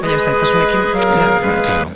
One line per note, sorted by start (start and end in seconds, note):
0.00 0.92 G#3
0.00 1.84 G#4
0.00 0.96 B4
0.00 0.93 D#5
0.92 1.38 F#3
0.92 1.41 A#4
0.92 1.84 F5
1.41 1.84 G#3
1.41 1.84 B4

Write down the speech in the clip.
Baina zailtasunekin, ja, Claro.